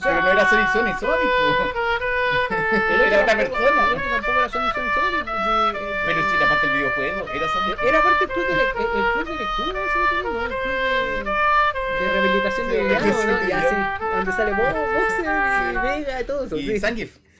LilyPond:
\new Staff \with { instrumentName = "oboe" } { \time 4/4 \tempo 4 = 120 fis'2 b'4. ais'8 | b'4 a'2 d''4 | cis''8 d''8 e''8 d''4 e''4 d''8~ | d''2~ d''8 dis''4 d''8~ |
d''8 c''4 ais'4 dis''4 d''8~ | d''8 ais'8 c''4. d''4 c''8~ | c''4. b'8 a'4 g'4 | a'8 fis'8 g'8 a'4 g'4 fis'8 | }